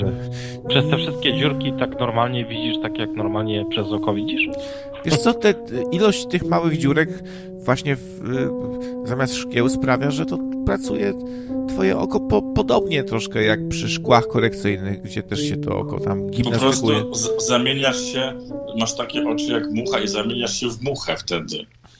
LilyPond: \new Staff \with { instrumentName = "tuba" } { \time 4/4 \tempo 4 = 94 b,4 b4 c'4 cis'4 | dis'4 e'4 dis'4 cis'4 | ais4 b4 e4 fis4~ | fis4 b2 c'4~ |
c'4 b4 c'2 | g4 e4 a8 g8 fis4 | d4 g4 c'8 b8 a4 | b4 cis'4 d'4 g4 | }